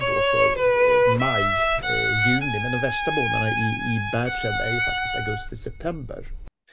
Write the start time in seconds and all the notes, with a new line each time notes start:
0.00 C#5
0.56 B4
1.19 E5
1.82 F#5
2.41 G#5
4.26 F#5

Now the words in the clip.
då för eh, maj, eh, juni, men de värsta månaderna i, i bear trend är ju faktiskt augusti, september.